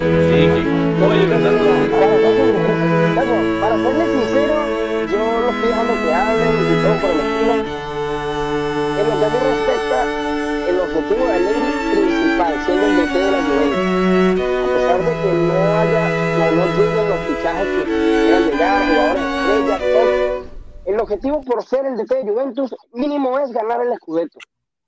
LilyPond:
<<
  \new Staff \with { instrumentName = "violin" } { \time 4/4 \tempo 4 = 94 e'4. fis'8 gis'4 a'4 | b'4 cis''2. | e''1 | fis''1~ |
fis''4. a''4. g''8 fis''8~ | fis''4. e''4 dis''4 e''8~ | e''1 | fis''4 g''4 fis''8. e''16 d''4 | }
  \new Staff \with { instrumentName = "violin" } { \time 4/4 b4 cis'8 dis'8 e'2~ | e'1~ | e'2 gis'4 a'4~ | a'1~ |
a'1 | b'8 cis''2 b'4.~ | b'1 | a'4 b'4 cis''4 b'4 | }
  \new Staff \with { instrumentName = "viola" } { \time 4/4 gis4 a4 b4 a4~ | a8 gis8 a2. | b2. cis'4 | d'1~ |
d'4. e'8 d'8 e'4 d'8~ | d'8 cis'4 fis'2 gis'8~ | gis'2.~ gis'8 fis'8 | e'4 d'4 cis'4 fis'4 | }
  \new Staff \with { instrumentName = "cello" } { \time 4/4 e,4 e4. d8 cis8 a,8 | e4 a,2 a4 | gis2 e4 a4 | d2. d'4~ |
d'4. cis'2 d'8~ | d'8 ais4 fis4 b4 e8~ | e2. e'8 d'8 | cis'4 b4 ais4 b4 | }
>>